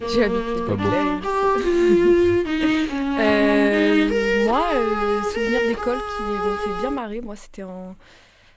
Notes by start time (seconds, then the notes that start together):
0.01 A#3
0.78 D4
1.23 G4
1.62 F4
2.45 D#4
2.89 C#4
3.71 D#4
4.10 A#4
4.53 G#4
5.34 A#4
5.76 G#4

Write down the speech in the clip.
J'ai l'habitude pas de beau. Claire Iris. Euh, moi, euh, souvenirs d'école qui m'ont fait bien marrer, moi, c'était en.